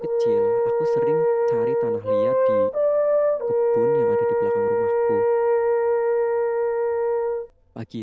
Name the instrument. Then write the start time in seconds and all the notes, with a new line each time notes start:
horn
0.00 A#4
2.04 C5
2.73 D5
3.40 A#4